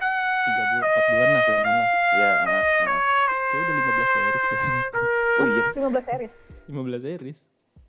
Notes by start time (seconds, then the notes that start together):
0.00 F#5
0.81 D#5
1.64 F5
2.45 D#5
2.86 C#5
3.27 C5
4.93 A#4